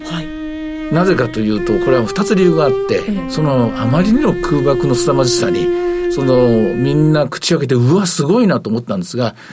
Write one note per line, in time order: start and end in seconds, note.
0.00 1.54 D#4
1.56 2.04 F4
2.04 3.08 G4
3.14 4.14 C4
4.14 7.24 F4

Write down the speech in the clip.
はい。なぜかというと、これは二つ理由があって、ええ、そのあまりにも空爆の凄まじさに、そのみんな口開けて、うわ、すごいなと思ったんですが、